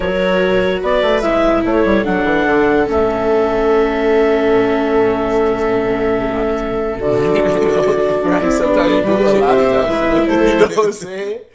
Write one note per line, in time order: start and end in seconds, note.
0.00 0.82 F#3
0.00 1.22 F#4
0.00 0.81 A#4
0.00 0.82 C#5
0.81 1.02 B3
0.81 1.63 B4
0.81 1.21 D5
1.02 1.22 A3
1.21 1.63 G#3
1.21 2.04 E4
1.21 1.62 E5
1.65 1.84 A3
1.65 8.62 A4
1.65 2.04 C#5
1.84 2.05 G3
2.04 2.24 F#3
2.04 2.86 D4
2.04 2.87 F#5
2.24 2.45 E3
2.46 2.87 D3
2.86 6.99 A3
2.86 6.97 C#4
2.86 7.00 E5
7.00 8.20 D3
7.00 8.41 F#4
7.00 9.46 D5
8.20 8.41 D4
8.41 8.61 C4
8.41 8.62 E4
8.61 9.02 B3
8.61 9.05 D4
8.61 8.82 G4
8.82 9.02 A4
9.02 9.43 G3
9.02 9.87 G4
9.02 9.43 B4
9.43 9.85 C4
9.43 9.85 C5
9.43 10.27 E5
9.85 10.27 G#3
9.85 10.66 E4
9.85 10.26 B4
10.27 10.66 A3
10.27 10.66 A4
10.27 10.66 C5